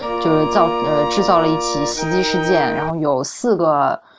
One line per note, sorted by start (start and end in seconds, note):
0.00 1.93 A#3
0.00 1.94 F4
0.00 1.94 D5
0.00 1.95 A#5
1.93 2.89 D#4
1.93 2.90 D#4
1.93 2.91 A#4
1.93 2.91 G5